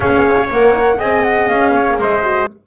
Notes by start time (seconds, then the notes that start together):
0.00 C#4 G#4 C#5 F5
0.50 A#3 A#4 F#5
0.97 C4 G#4 D#5 G#5
1.23 F#5
1.48 C#4 F5
1.74 C#5
1.98 G#3 C5 D#5
2.23 F#4